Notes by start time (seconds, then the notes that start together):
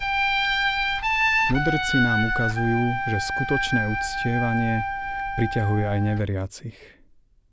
0.00 G5
1.02 A5
1.54 F#5
2.54 G5